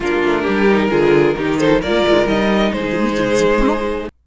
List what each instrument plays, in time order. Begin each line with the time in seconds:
0.00 cello A#3, viola D4, violin F4 A#4
0.24 cello A3
0.41 violin G4
0.48 cello G3
0.69 viola D#4
0.89 cello D3, viola F4, violin G#4
1.36 cello D#3, viola D#4, violin G4
1.58 violin A4 C5
1.81 cello A#3, viola F4, violin A#4 D5
2.07 cello G#3
2.26 cello G3, viola D#4, violin D#5
2.72 cello G#3, violin G#4 C5